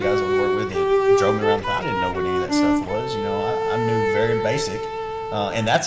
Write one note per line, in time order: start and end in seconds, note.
0.00 0.70 F#4
0.73 1.40 G4
1.40 1.58 A4
1.63 1.81 B4
1.81 2.14 A#4
2.14 2.48 F#4
2.48 2.83 D4
2.88 5.70 A4